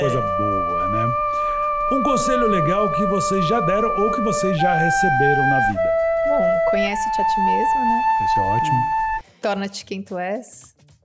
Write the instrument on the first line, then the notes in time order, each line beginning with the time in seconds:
flute
0.00 D5
4.57 G5
5.74 E5
6.90 A5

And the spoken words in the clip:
coisa boa, né? Um conselho legal que vocês já deram ou que vocês já receberam na vida. Bom, conhece-te a ti mesmo, né? Esse é ótimo. Torna-te quem tu és.